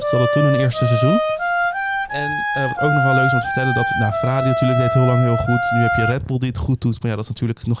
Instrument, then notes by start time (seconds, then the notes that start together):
clarinet
0.00 D5
0.72 D#5
1.38 F5
1.72 G5
2.08 G#5
2.76 F5
3.43 G5
4.10 E5
5.45 F5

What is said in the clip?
Dat hadden toen hun eerste seizoen. En uh, wat ook nog wel leuk is om te vertellen, dat nou, Ferrari natuurlijk deed heel lang heel goed. Nu heb je Red Bull die het goed doet, maar ja, dat is natuurlijk nog